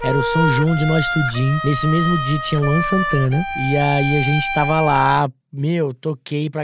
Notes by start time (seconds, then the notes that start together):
0.00 A#4
0.66 F5
1.33 D#5
2.61 D5
3.30 G5